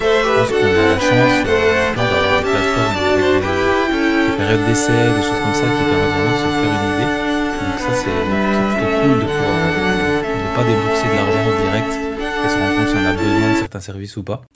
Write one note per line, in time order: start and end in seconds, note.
0.00 0.49 A3
0.00 0.22 A4
0.00 0.25 C5
0.00 0.48 E5
0.22 0.47 G4
0.22 0.49 B4
0.48 0.75 D4
0.48 0.72 F#4
0.48 0.96 A4
0.48 1.00 F#5
0.73 0.98 C4
0.73 0.98 E4
0.96 1.45 B3
0.96 1.47 D4
0.96 1.45 B4
0.96 1.44 G5
1.44 1.93 A3
1.44 1.95 A4
1.44 1.95 C5
1.44 1.93 F#5
1.95 2.43 B3
1.95 2.92 G4
1.95 2.44 D5
1.95 2.43 G5
2.43 2.92 C#4
2.43 2.94 E5
2.43 3.41 A5
2.93 3.42 D4
2.93 3.43 F#4
2.93 3.18 D5
3.20 3.40 C5
3.40 3.91 E4
3.40 3.87 G4
3.40 3.89 B4
3.40 4.38 G5
3.87 4.38 C#4
3.87 4.35 E4
3.87 7.81 A4
4.37 8.75 D4
4.37 5.35 D4
4.37 8.28 F#5
5.38 6.80 D3
6.80 7.53 D4
7.56 7.79 C#4
7.79 8.04 B3
7.79 8.78 B4
8.06 8.26 A3
8.26 8.74 G3
8.26 9.27 E5
8.75 9.25 A3
8.75 9.24 C#4
8.75 13.66 A4
9.25 9.49 D3
9.25 10.24 D4
9.25 10.23 F#5
9.50 9.75 E3
9.76 10.00 F#3
10.01 10.22 D3
10.22 12.17 A3
10.22 12.18 C#4
10.22 12.18 E5
12.18 13.16 D4
12.18 13.15 D4
12.18 12.92 F#5
12.92 13.16 G5
13.15 13.64 C#4
13.15 13.66 E4
13.15 13.66 A5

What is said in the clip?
Je pense qu'on a la chance maintenant d'avoir des plateformes avec des, des périodes d'essai, des choses comme ça qui permettent vraiment de se faire une idée. Donc ça, c'est plutôt cool de pouvoir ne, ne, pas débourser de l'argent direct et se rendre compte si on a besoin de certains services ou pas.